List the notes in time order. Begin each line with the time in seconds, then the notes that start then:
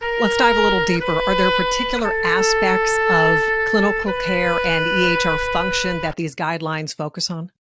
0.00 A#4
0.99 B4
2.03 A4
4.06 B4